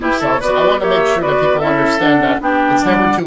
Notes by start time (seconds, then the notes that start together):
0.00 E4 G4 B4
0.19 A4 C#5
0.40 B3 F#4 B4 D5
0.78 A#3 G4 C#5 E5
1.20 B3 F#4 B4 D5
1.59 C#4 E4 A4 E5
1.99 D4 F#5
2.19 C#4
2.40 B3 D4 G4 G5
2.80 G3 D5 F#5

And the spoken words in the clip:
themselves. I want to make sure that people understand that it's never too